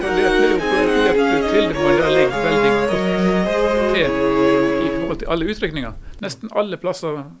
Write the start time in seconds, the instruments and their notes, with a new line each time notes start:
0.00 cello D#4, viola F#4, violin A#4 F#5
0.56 cello C4, viola D#4, violin G#4 G#5
0.86 violin F#5
1.15 viola C#4, cello C#4, violin F5
1.40 viola D#4, violin D#5
1.73 cello A#3, viola F4, violin A#4 C#5
1.99 viola F#4, violin C5 D#5
2.29 cello G#3, viola G#4, violin C#5 F5
2.87 cello F#3, viola A#4, violin D#5
3.44 cello G#3, viola G#4, violin C5
3.76 viola F#4
3.99 cello C#3, viola E4, violin G#4 C#5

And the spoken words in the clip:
for Det, det er jo på at Tildemoen der ligger veldig godt til i forhold til alle utrykninger. Nesten alle plasser